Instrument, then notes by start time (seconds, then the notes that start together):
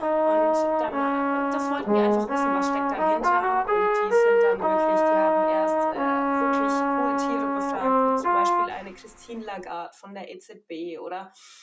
trombone
0.00 D#4
0.91 C#4
1.86 G#3
2.28 C#4
2.97 D#4
3.23 F4
3.42 F#4
3.67 G#4
4.10 A#4
4.62 D#4
5.95 C#4
7.79 C4
8.24 F4